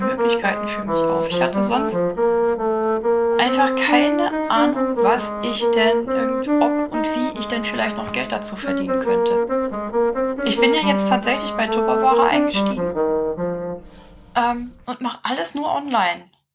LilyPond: \new Staff \with { instrumentName = "bassoon" } { \time 4/4 \tempo 4 = 139 c'8 ais8 gis4 e4 f8 g8 | a8 f8 ais4 a4 ais4 | c'4 d'4 dis'8 d'8 c'8 ais8 | gis4 ais4 c'4 d'4 |
dis'4 gis2. | cis'8 c'8 ais4 c'8 gis8 ais8 c'8 | cis'8 ais8 g4 gis4 a4 | ais8 d'8 g8 f8 dis4 f4 | }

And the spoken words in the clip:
Möglichkeiten für mich auf. Ich hatte sonst einfach keine Ahnung, was ich denn irgend, ob und wie ich denn vielleicht noch Geld dazu verdienen könnte. Ich bin ja jetzt tatsächlich bei Tupperware eingestiegen ähm, und mache alles nur online.